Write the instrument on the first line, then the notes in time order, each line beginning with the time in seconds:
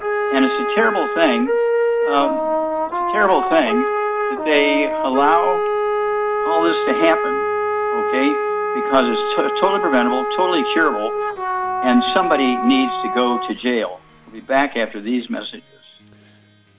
trombone
0.00 G#4
1.45 A#4
2.19 D#4
2.90 F4
3.27 F#4
3.68 G#4
4.38 D#4
5.13 G#4
11.35 F#4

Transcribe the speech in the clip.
And it's a terrible thing. Um, it's a terrible thing that they allow all this to happen, okay? Because it's t- totally preventable, totally curable, and somebody needs to go to jail. We'll be back after these messages.